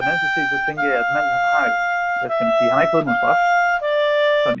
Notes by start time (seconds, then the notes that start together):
0.00 G5
0.76 F5
2.28 E5
3.05 F5
3.80 D5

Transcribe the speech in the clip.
den anden side, så tænker jeg, at manden, han har jo, hvad skal man sige, han har ikke fået nogen straf, sådan